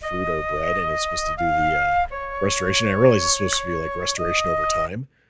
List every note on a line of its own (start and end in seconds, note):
0.01 1.37 D#5
1.37 2.06 F5
2.10 4.17 C#5
4.17 4.87 D#5